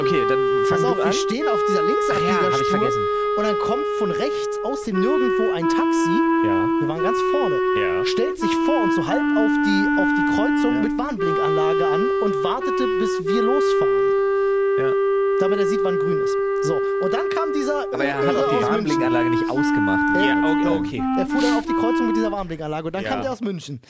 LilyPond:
\new Staff \with { instrumentName = "clarinet" } { \time 4/4 \tempo 4 = 86 g'2 gis'2~ | gis'2. fis'4 | e'2 fis'2 | e'4 d'2. |
g'2 fis'4 g'4~ | g'1~ | g'2 gis'4 e'4 | d'2 c'8 d'8 e'4 | }